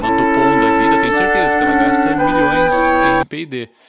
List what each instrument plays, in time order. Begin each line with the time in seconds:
0.00 bassoon C#4, clarinet E4, oboe A4, flute A5
1.07 clarinet D4, bassoon D4, flute F#5
1.62 bassoon C#4
2.17 bassoon B3, oboe B4, flute G5
2.70 clarinet E4, oboe C#5